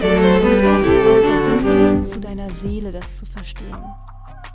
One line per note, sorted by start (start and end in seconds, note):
0.00 0.41 F#3
0.00 0.40 A3
0.00 0.62 A4
0.00 0.20 D5
0.21 0.41 C5
0.40 0.81 G3
0.40 0.60 B3
0.40 0.82 B4
0.62 0.82 D4
0.62 1.23 G4
0.81 1.21 C3
0.81 1.02 E4
0.81 1.61 A4
1.02 1.22 A3
1.21 1.62 D3
1.21 1.43 D4
1.21 1.63 F#4
1.43 1.63 C4
1.61 2.04 G2
1.61 2.06 B3
1.61 2.03 D4
1.61 2.02 G4